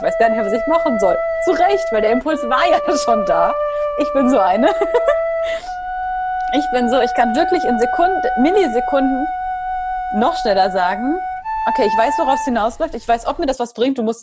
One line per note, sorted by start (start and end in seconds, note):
0.00 2.22 E5
2.28 4.48 D5
4.48 5.60 E5
5.61 11.42 F#5
11.42 12.53 A5